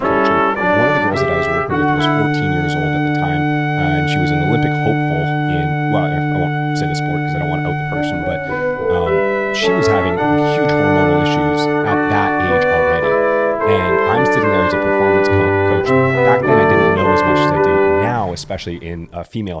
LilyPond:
<<
  \new Staff \with { instrumentName = "trumpet" } { \time 4/4 \tempo 4 = 106 a'4 d''4 e''4 fis''4~ | fis''1~ | fis''1~ | fis''1 |
e''2 fis''2~ | fis''4 d''2. | c''4 d''8 c''8 b'2 | e''4 d''4 c''4 b'4 | }
  \new Staff \with { instrumentName = "horn" } { \time 4/4 e'4 a'2.~ | a'1~ | a'1~ | a'2. b'4~ |
b'4 a'2.~ | a'2 b'2 | a'2 g'2~ | g'4 fis'8 g'8 a'8 fis'8 g'4 | }
  \new Staff \with { instrumentName = "trombone" } { \time 4/4 cis'4 d'4 g'4 fis'8 e'8 | d'1~ | d'1~ | d'1~ |
d'4 cis'4 d'2~ | d'4 fis'2 e'4~ | e'4 d'2. | c'8 b8 a4 d'2 | }
  \new Staff \with { instrumentName = "tuba" } { \time 4/4 g4 fis4 cis4 d4~ | d1~ | d1~ | d2 d'8 cis'8 b8 a8 |
g4 a4 d2~ | d4 d'4 b4 gis4 | a8 g8 fis4 g4 g,4 | c4 d8 e8 fis8 d8 g4 | }
>>